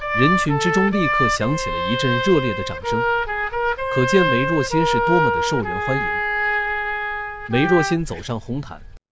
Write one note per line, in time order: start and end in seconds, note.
0.00 0.47 D5
0.48 0.92 A4
0.92 1.38 D5
1.40 2.80 C5
2.83 3.26 A#4
3.26 3.50 G#4
3.51 3.75 A#4
3.77 4.70 C5
4.70 5.63 A#4
5.63 7.50 G#4
7.50 7.97 G4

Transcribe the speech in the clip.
人群之中立刻响起了一阵热烈的掌声，可见梅若欣是多么的受人欢迎。梅若欣走上红毯，